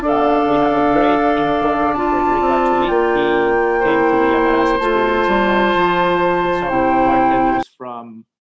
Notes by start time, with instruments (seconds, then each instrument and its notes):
0.00 bassoon D4, clarinet A4, oboe D5
0.07 flute F5
1.93 clarinet F4, flute A5
2.40 bassoon C4
2.87 bassoon A#3, flute G5
3.79 clarinet E4, oboe C5
4.78 bassoon A3, clarinet F4, flute A5
5.27 bassoon G3
5.74 bassoon F3
6.68 bassoon C3, clarinet E4, flute G5